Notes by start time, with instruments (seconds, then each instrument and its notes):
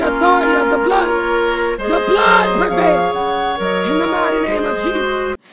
0.00 bassoon A#3, clarinet C#4, oboe F4, flute A#4
0.88 clarinet F4, oboe A#4, flute C#5
1.78 bassoon G#3, clarinet G#4, oboe C5, flute D#5
2.24 bassoon F#3
2.68 bassoon F3, oboe C#5, flute F5
3.12 bassoon C#3, flute F#5
3.56 bassoon F#3, clarinet A#4, flute D#5
4.03 bassoon D#3
4.46 bassoon G#3, clarinet G#4, oboe C5
4.91 clarinet F#4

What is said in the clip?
authority of the blood. The blood prevails in the mighty name of Jesus.